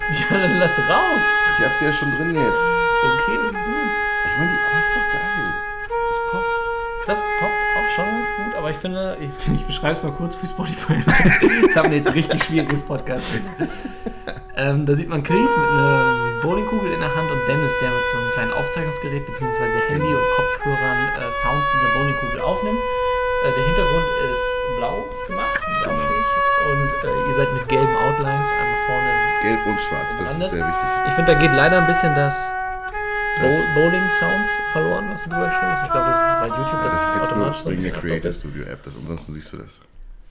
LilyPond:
\new Staff \with { instrumentName = "oboe" } { \time 4/4 \tempo 4 = 51 gis'2 ais'4 gis'4~ | gis'4 ais'4 gis'4. fis'8~ | fis'1~ | fis'4 ais'4 b'2~ |
b'8 a'8 b'8 gis'8 cis''4 b'4~ | b'4. cis''16 dis''16 cis''4 b'8 a'8 | gis'2 fis'2 | gis'2 fis'8 e'8 dis'4 | }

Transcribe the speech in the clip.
Ja, dann lass raus. Ich habe sie ja schon drin jetzt. Okay, gut. Ich meine, aber es ist doch geil. Das poppt. Das poppt auch schon ganz gut, aber ich finde, ich, ich beschreibe es mal kurz für Spotify. das haben wir jetzt richtig schwieriges Podcast. ähm, da sieht man Chris mit einer Bowlingkugel in der Hand und Dennis, der mit so einem kleinen Aufzeichnungsgerät bzw. Handy und Kopfhörern äh, Sounds dieser Bowlingkugel aufnimmt. Äh, der Hintergrund ist blau gemacht, ein Genau. Blaustich. Und äh, ihr seid mit gelben Outlines einmal vorne. Gelb und schwarz, das Umrandet. ist sehr wichtig. Ich finde, da geht leider ein bisschen das, Das- Bow- Bowling-Sounds verloren, was du drüber geschrieben hast. Ich glaube, das ist, weil YouTube Ja, das ist jetzt nur automatisch so ein wegen der Creator. Studio App, das, ansonsten siehst du das.